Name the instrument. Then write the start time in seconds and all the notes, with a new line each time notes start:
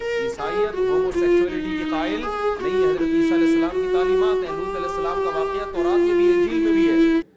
viola
0.00 A#4
0.38 G#4
0.73 F#4
1.14 F4
1.47 D#4
2.22 G#4
2.60 F#4
2.98 E4
3.70 F#4
4.46 G4
5.74 F4
6.50 E4